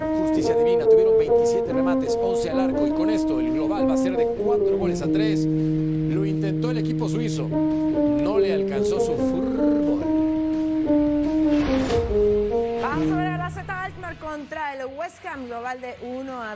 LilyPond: \new Staff \with { instrumentName = "tuba" } { \time 4/4 \tempo 4 = 144 dis'4 ais4 a4 ais4 | c'4 ais4 c'8 d'8 dis'4~ | dis'4 c'4 ais8 gis8 g8 f8 | dis1~ |
dis2 dis'4 d'4 | g4 gis8 ais8 c'4 d'4 | dis'2 d'4 dis'8 d'8 | c'8 ais8 gis4 ais4 dis4 | }